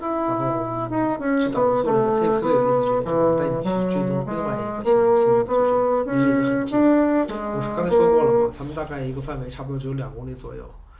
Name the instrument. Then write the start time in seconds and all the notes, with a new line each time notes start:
bassoon
0.00 E4
0.90 D#4
1.19 C#4
1.53 B3
1.85 A3
2.41 B3
3.05 E3
3.63 F#3
4.25 G#3
4.84 A#3
5.47 B3
6.05 C#4
6.71 D4
7.28 G#3
7.88 A#3